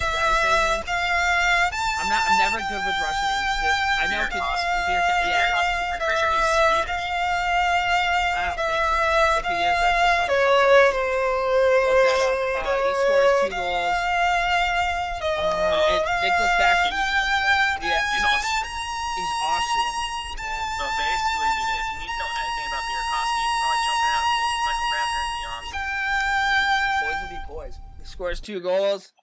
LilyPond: \new Staff \with { instrumentName = "violin" } { \time 4/4 \tempo 4 = 70 e''4 f''4 a''4 g''4~ | g''4 f''2 e''4 | f''2 e''4 f''4 | cis''8. c''2 cis''4 f''16~ |
f''4.~ f''16 dis''4 f''4 g''16~ | g''8. gis''8. a''16 ais''2 a''16~ | a''4.~ a''16 ais''2~ ais''16~ | ais''2 g''2 | }